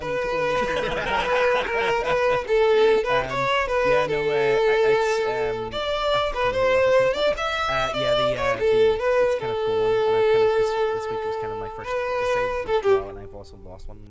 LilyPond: \new Staff \with { instrumentName = "violin" } { \time 4/4 \tempo 4 = 147 b'2~ b'8 ais'8 b'4 | ais'4 b'4 a'4. b'8 | cis''4 b'4 a'2~ | a'2 d''4. b'8 |
c''4. d''8 e''4. d''8~ | d''8 cis''8 a'4 b'4 a'4~ | a'1~ | a'4 b'2 a'8 g'8 | }